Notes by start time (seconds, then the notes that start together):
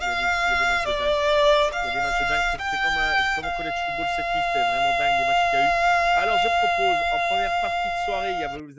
0.00 F5
0.85 D5
1.72 F5
2.58 G5
3.42 F5